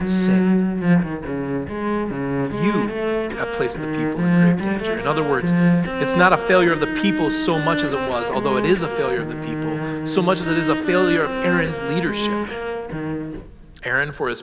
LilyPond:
\new Staff \with { instrumentName = "cello" } { \time 4/4 \tempo 4 = 144 fis2 f8 dis8 cis4 | gis4 cis4 gis4 a4 | ais4 dis4 f4 g8 a8 | ais4 f4 c'4 ais4 |
dis'2 d'4 c'8 ais8 | gis4 ais4 dis2~ | dis4 dis'4 d'4 c'4 | ais4 gis4 ais4 dis4 | }